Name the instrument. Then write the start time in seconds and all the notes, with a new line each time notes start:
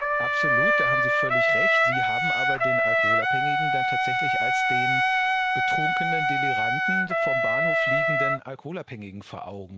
trumpet
0.00 D5
1.29 E5
1.92 F#5
2.60 E5
3.22 F#5
7.09 E5